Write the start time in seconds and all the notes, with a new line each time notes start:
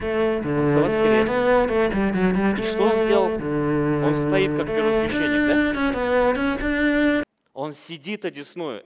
0.00 A3
0.43 D3
0.86 A3
1.26 B3
1.68 A3
1.93 G3
2.13 F#3
2.34 G3
2.56 A3
3.39 D3
4.67 A3
5.11 D4
5.74 C#4
5.93 B3
6.35 C#4
6.61 D4